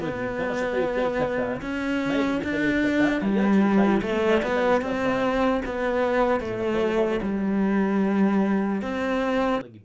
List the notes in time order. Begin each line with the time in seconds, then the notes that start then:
0.00 B3
1.61 C#4
2.43 D4
3.21 G3
4.01 A3
4.42 B3
4.81 C4
5.65 B3
6.40 A3
7.22 G3
8.81 C4